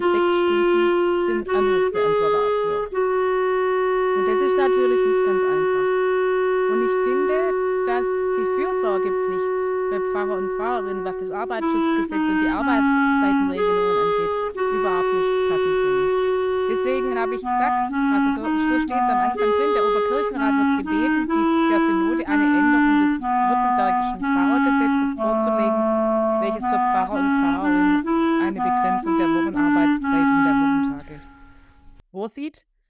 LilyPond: \new Staff \with { instrumentName = "clarinet" } { \time 4/4 \tempo 4 = 62 f'4. fis'8 gis'4 fis'4~ | fis'1~ | fis'1 | e'8 dis'8 cis'4 gis'4 fis'4~ |
fis'2 b8 cis'8 dis'8 b8 | gis'4 cis'8 dis'8 e'4 d'4 | b4 cis'4 a4. b8 | cis'8 d'8 e'8 b8 e'8 d'8 cis'4 | }